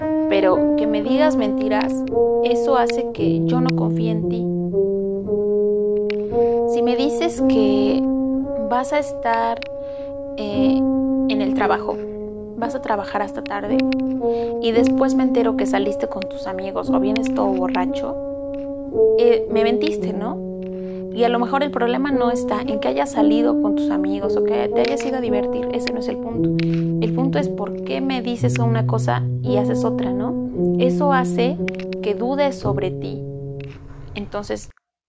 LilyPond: \new Staff \with { instrumentName = "tuba" } { \time 4/4 \tempo 4 = 57 dis'8 d'8 c'4 ais4 e4 | f8 g8 gis4 ais4 c'4 | cis'2 c'4 gis4 | cis'4 c'8 ais8 c'4 cis'4 |
c'4 cis'4 a8 gis8 fis4~ | fis4 b8 cis'8 d'4 gis8 ais8 | b4 e4 fis4 b,4 | b4 f4 fis4 cis4 | }